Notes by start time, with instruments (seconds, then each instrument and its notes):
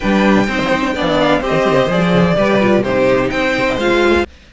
0.00 cello G3, viola D4, violin B4 G5
0.47 cello C4, viola D#4, violin C5
0.95 cello B3, viola D4, violin D5
1.19 violin F5
1.40 cello C4, viola G4, violin C5 D#5
1.88 cello F3, viola G#4, violin D5
2.36 cello G3, viola G4, violin B4
2.60 viola F4
2.83 cello C3, viola D#4, violin G4 C5
3.30 cello C4, violin C5 G5
3.77 cello G#3, viola F4, violin F5